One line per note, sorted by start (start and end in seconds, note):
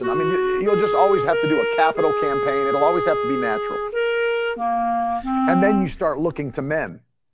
0.00 0.63 F#4
0.63 1.29 G#4
1.29 1.94 A#4
1.94 3.90 G#4
3.92 4.56 A#4
4.56 5.21 A#3
5.22 5.87 C4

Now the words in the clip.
And I mean, you'll just always have to do a capital campaign. It'll always have to be natural. And then you start looking to men.